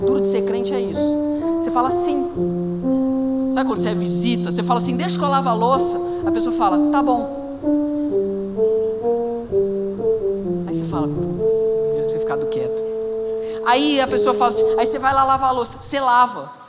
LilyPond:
\new Staff \with { instrumentName = "tuba" } { \time 4/4 \tempo 4 = 128 g2 d'4 e'4 | f'4 f4 c'2 | f1~ | f16 f'4 e'4 d'4 cis'8.~ |
cis'16 d'4 g4 a4 ais8.~ | ais16 g4 a8 g8 f8 e8 d8 f16~ | f16 a2.~ a8.~ | a2 gis4 a4 | }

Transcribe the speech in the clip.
O duro de ser crente é isso. Você fala sim. Sabe quando você é visita, você fala assim, deixa que eu lave a louça. A pessoa fala, tá bom. Aí você fala, putz, podia ter ficado quieto. Aí a pessoa fala assim, aí você vai lá lavar a louça, você lava,